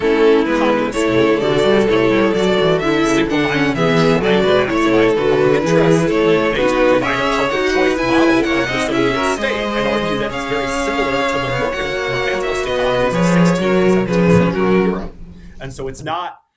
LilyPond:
<<
  \new Staff \with { instrumentName = "violin" } { \time 4/4 \tempo 4 = 128 a'4 b'4 cis''4 d''4 | cis''4 d''4 e''4 fis''4 | e''4 d''4 cis''4 b'4~ | b'4 cis''4 b'4 e''4 |
fis''4 gis''4 fis''4 e''4 | dis''2 f''2~ | f''4 fis''4. e''8 dis''4 | cis''2 b'4 ais'4 | }
  \new Staff \with { instrumentName = "violin" } { \time 4/4 e'2 a'2~ | a'1 | gis'4 a'8 b'8 cis''8 a'4. | gis'4 a'4 fis'4 cis''4~ |
cis''8 b'4. cis''8 dis''8 gis'8 ais'8 | c''2 cis''2~ | cis''2. b'4~ | b'4 ais'4 gis'4 fis'4 | }
  \new Staff \with { instrumentName = "viola" } { \time 4/4 cis'4 b4 e'4 fis'4 | e'4 fis'4 e'4 d'8 cis'8 | b4 fis'4 e'4 fis'4 | e'2 dis'4 gis'4 |
fis'4 e'4. dis'8 e'8 fis'8 | gis'1~ | gis'4 fis'2. | gis'4 fis'4 cis'2 | }
  \new Staff \with { instrumentName = "cello" } { \time 4/4 a4 gis4 a4 d8 g8 | a8 g8 fis8 e8 d8 cis8 d4 | e4 fis8 gis8 a4 d4 | e4 a4 b4 cis'4 |
dis'4 e'4 ais8 c'8 cis'4 | gis2 cis'2~ | cis'8 b8 ais2 b4 | f4 fis4 f4 fis4 | }
>>